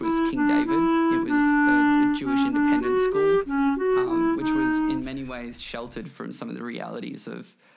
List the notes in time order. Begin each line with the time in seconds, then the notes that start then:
0.00 E4
0.33 D4
0.64 E4
1.26 D4
2.20 C#4
2.50 D4
2.80 F#4
3.11 G4
3.45 C#4
3.76 F#4
4.06 E4
4.37 D#4